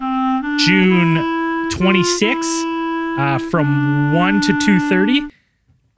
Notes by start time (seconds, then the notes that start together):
0.00 C4
0.41 D4
0.87 E4
1.77 F4
2.19 E4
3.53 D4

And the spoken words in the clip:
June 26th, uh, from 1 to 2.30.